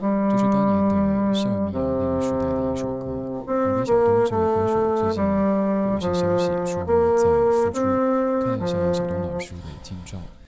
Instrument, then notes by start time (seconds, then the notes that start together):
bassoon
0.00 G3
1.71 C3
3.46 C4
3.86 A#3
4.29 A3
5.15 G3
6.00 F3
6.86 A#3
7.72 C4
8.59 F3